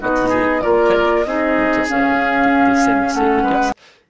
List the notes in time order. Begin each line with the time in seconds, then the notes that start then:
0.00 B3 D#4 F#4 D#5
0.29 G#4
0.61 A#3 F4 A#4 D5
1.23 C4 D#4 G#4 D#5
1.88 C#4 F5
3.14 A3 A4 F#5
3.42 G#3 B4